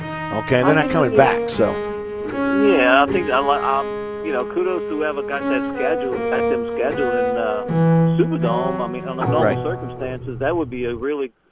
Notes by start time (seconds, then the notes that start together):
0.00 D#4
0.60 C#4
0.78 C4
1.15 A#3
1.53 G#3
2.31 C#4
3.10 G#3
5.38 C#4
5.74 B3
6.15 A#3
6.93 B3
7.69 E3
8.44 F#3
9.24 B2